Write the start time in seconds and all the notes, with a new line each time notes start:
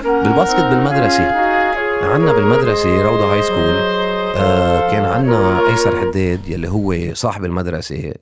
0.00 A#3 C#4 A#4 F#5
0.46 C4 D#4
0.87 C#4 F4 G#4 F5
1.32 D#4 F#4
1.74 F4 G#4 C#5
2.21 A#3 A#4
2.62 G#3 C5 D#5
3.48 F#3
4.35 F3 A4 F5
5.22 A#3 F4 A#4 C#5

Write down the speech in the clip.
بالباسكت بالمدرسة. عنا بالمدرسة روضة high school آه كان عنا أيسر حداد يلي هو صاحب المدرسة.